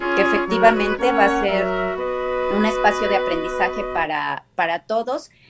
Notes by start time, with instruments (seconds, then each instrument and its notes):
0.00 bassoon C#4, clarinet F4, oboe G#4, flute C#5
0.47 bassoon F#3, clarinet F#4, oboe A#4
0.73 bassoon G#3, oboe B4
0.97 bassoon A#3, clarinet C#4, oboe C#5, flute F#5
1.47 bassoon F#3, clarinet F#4, oboe A#4, flute E5
1.94 bassoon B3, oboe B4, flute D#5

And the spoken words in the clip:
efectivamente va a ser un espacio de aprendizaje para, para todos